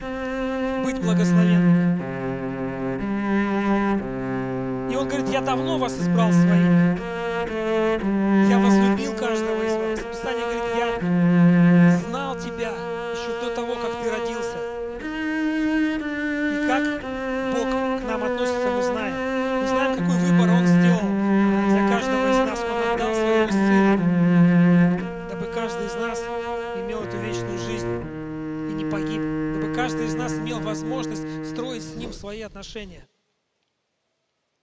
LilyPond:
\new Staff \with { instrumentName = "cello" } { \time 4/4 \tempo 4 = 60 c'4 f4 c4 g4 | c2 f4 ais8 a8 | g4 a4 ais4 f4 | ais2. dis'4 |
d'4 c'4 b4 c'4 | f4 g4 c'8 ais8 a8 g8 | f4 ais2 ais,4 | dis1 | }